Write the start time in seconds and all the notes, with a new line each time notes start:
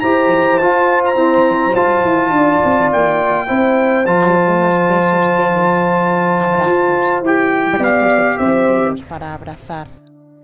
0.00 E4 G4 C5 A#5
0.58 F4 A5
1.05 A#5
1.15 C4 E4
1.75 F4 A5
2.04 E4
2.30 D4 D5
2.64 C4
2.92 A#3 G5
3.47 C4 E4 C5
4.05 F3 F4 A5
6.65 F4
7.21 E4 G4 G5
7.78 B3 D5 F5
8.37 C4 C5 E5